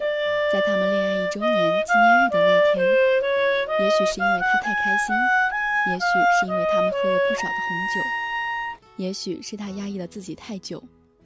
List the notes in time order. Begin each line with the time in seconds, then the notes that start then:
0.00 D5
1.40 D#5
1.87 F5
2.30 D5
2.76 C5
3.21 C#5
3.67 D#5
4.18 F5
4.39 F#5
4.62 G#5
5.08 F#5
5.50 G#5
5.99 F5
6.47 D#5
6.91 C#5
7.37 A#5